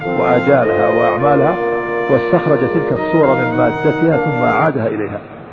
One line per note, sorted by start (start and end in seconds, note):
0.00 0.59 F3
0.00 0.60 C4
0.00 0.44 A4
0.00 0.58 F5
0.44 0.59 A#4
0.59 1.17 A3
0.59 2.93 F4
0.59 1.21 C5
0.59 1.18 D#5
1.19 2.64 A#3
1.19 4.38 A#4
1.19 2.93 D5
2.64 2.93 G#3
2.93 3.23 F#3
2.93 4.10 D#4
2.93 3.23 D#5
3.23 3.51 F3
3.23 3.51 F5
3.51 4.09 D#3
3.51 4.09 F#5
4.10 4.66 A#3
4.10 4.66 D4
4.10 4.66 F5
4.38 4.66 G#4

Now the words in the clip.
وآجالها وأعمالها واستخرج تلك الصور من مادتها ثم أعادها إليها